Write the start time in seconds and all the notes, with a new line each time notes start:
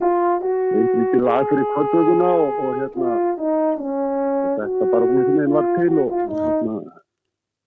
0.00 F4
0.41 F#4
1.23 G#4
2.95 F4
3.37 D#4
3.77 C#4
4.62 F#4
5.44 F4
5.87 F#4
6.10 F4
6.27 D#4